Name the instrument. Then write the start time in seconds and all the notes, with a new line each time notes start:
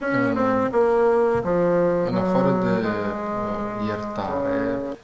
bassoon
0.00 C#4
0.35 C4
0.72 A#3
1.43 F3
2.10 F#3
2.82 G#3
4.26 C#3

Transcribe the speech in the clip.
În afară de uh, iertare,